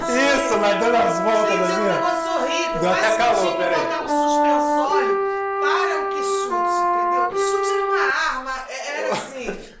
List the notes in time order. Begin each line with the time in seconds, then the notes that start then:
0.00 E4
4.07 D4
4.90 G4
6.49 F4
7.31 G4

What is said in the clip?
Isso, joelho. mas dando as voltas Gente, é um assim, negócio horrível. Deu até que calor, tinha que botar um suspensório para o que chute, entendeu? O que chute era uma arma, é- era assim.